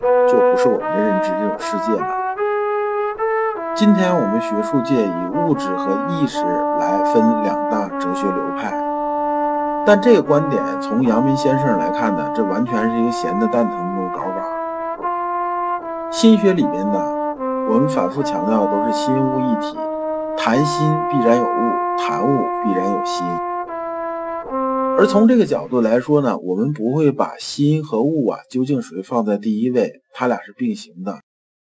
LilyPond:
\new Staff \with { instrumentName = "trombone" } { \time 4/4 \tempo 4 = 76 b4 dis'4 e'8 fis'8 gis'4 | a'8 e'2~ e'16 d'16 cis'4 | d'2 cis'4 d'4~ | d'4 cis'4 d'2 |
f'2 e'4 f'4 | e'4 d'4 c'4 d'4~ | d'4 dis'4 f'2~ | f'2 e'4 c'4 | }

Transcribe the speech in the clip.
就不是我们的认知这种世界了。今天我们学术界以物质和意识来分两大哲学流派，但这个观点从阳明先生来看呢，这完全是一个闲的蛋疼那种搞法。心学里边呢，我们反复强调的都是心物一体，谈心必然有物，谈物必然有心。而从这个角度来说呢，我们不会把心和物啊究竟谁放在第一位，它俩是并行的。